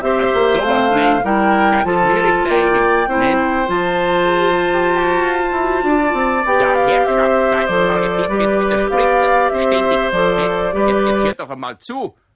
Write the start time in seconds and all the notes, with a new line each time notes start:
0.00 C4 G4 C5 E5
0.34 A#3
0.60 A3 C4 F5
0.89 D4
1.23 G3 E4 A#4 G5
1.83 F3 F4 A4 A5
2.48 A#3 D5 G5
3.07 C4 E4 C5
3.66 F3 F4 A5
5.21 F4
5.51 E4
5.82 D4 D5
6.13 C4
6.45 B3 G4 G5
6.75 F5
7.05 C4 C5 E5
7.66 F3 A4 D5
8.28 G3 G4 B4
8.89 B3 D5 F5
9.49 C4 C5 E5
10.11 F3 A4 D5
10.72 G3 G4 B4